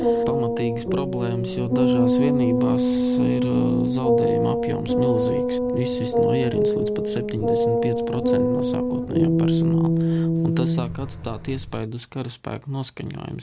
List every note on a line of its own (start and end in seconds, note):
0.00 0.85 A#3
0.86 1.70 F#3
1.70 4.02 B3
4.03 4.87 A#3
4.88 6.12 B3
6.12 6.52 A#3
6.52 7.36 G#3
7.42 8.22 A#3
8.22 9.07 B3
9.12 10.81 E3